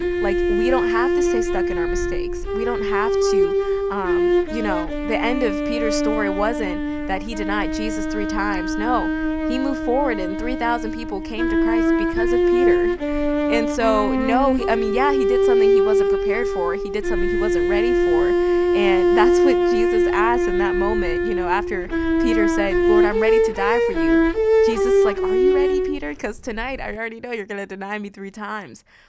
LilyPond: \new Staff \with { instrumentName = "viola" } { \time 4/4 \tempo 4 = 74 f'2. g'4~ | g'4 f'8 dis'8 d'2~ | d'4 dis'2.~ | dis'2 e'4 f'4 |
d'4 c'4 g'2~ | g'4 f'2.~ | f'2. e'4 | f'8 a'8 ais'8 e'8 a'8 g'8 fis'4 | }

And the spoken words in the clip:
Like, we don't have to stay stuck in our mistakes. We don't have to, um, you know, the end of Peter's story wasn't that he denied Jesus three times. No, he moved forward and 3,000 people came to Christ because of Peter. And so, no, I mean, yeah, he did something he wasn't prepared for. He did something he wasn't ready for. And that's what Jesus asked in that moment, you know, after Peter said, Lord, I'm ready to die for you. Jesus is like, Are you ready, Peter? Because tonight I already know you're going to deny me three times.